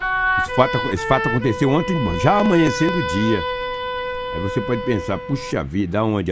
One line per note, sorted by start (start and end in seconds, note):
0.00 0.47 F#4
0.47 0.94 B4
0.96 1.40 A4
1.40 5.54 B4